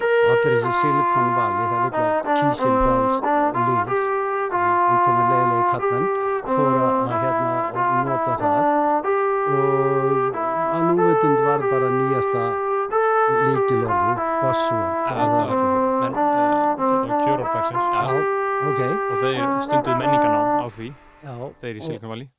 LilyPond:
\new Staff \with { instrumentName = "trombone" } { \time 4/4 \tempo 4 = 93 ais'4 f'2 dis'8 d'8 | c'4 d'8 f'8 g'4 f'4~ | f'4 g'4 c'4 e'4 | f'8 e'8 d'4 g'2 |
e'4 a'4 g'2 | a'4 g'8 f'8 e'4. d'8 | c'4 d'4 c'8 d'8 e'8 f'8 | g'2 cis'8 d'16 e'16 d'4 | }